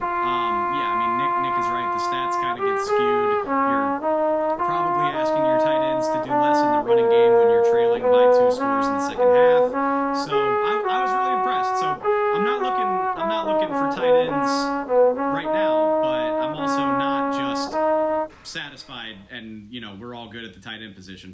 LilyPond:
\new Staff \with { instrumentName = "trombone" } { \time 4/4 \tempo 4 = 105 f'1~ | f'8 g'8 gis'4 cis'4 dis'4 | f'4 dis'2 d'4 | ais2 b4 cis'4 |
b4 cis'4 gis'4 fis'4~ | fis'4 gis'4 fis'4 e'8 dis'8 | cis'8 b8 cis'4 b8 cis'8 dis'4~ | dis'4 cis'2 dis'4 | }